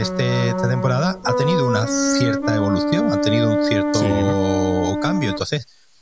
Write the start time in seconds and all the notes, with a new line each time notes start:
0.00 F#3
1.24 B3
1.82 C#4
2.41 D4